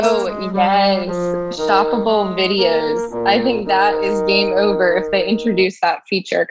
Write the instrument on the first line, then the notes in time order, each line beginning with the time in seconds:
bassoon
0.00 A#3
0.27 G#3
0.52 G3
1.06 F3
1.56 D#3
2.06 G#3
2.56 A#3
3.10 A#2
3.64 D#3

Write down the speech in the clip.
Oh, yes. Shoppable videos. I think that is game over if they introduce that feature.